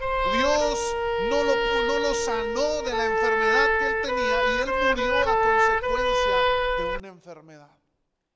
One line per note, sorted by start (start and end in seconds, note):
0.00 0.58 C5
0.60 2.91 A#4
2.91 4.07 A4
4.07 4.65 B4
4.66 4.95 C5
4.97 5.25 B4
5.25 5.82 A4
5.82 6.98 B4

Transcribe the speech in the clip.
Dios no lo, no lo sanó de la enfermedad que él tenía y él murió a consecuencia de una enfermedad.